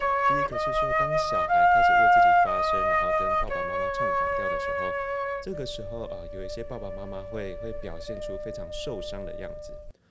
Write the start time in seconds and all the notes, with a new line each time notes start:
0.00 C#5
0.51 D#5
1.48 F5
2.45 D#5
3.49 C#5
5.45 D5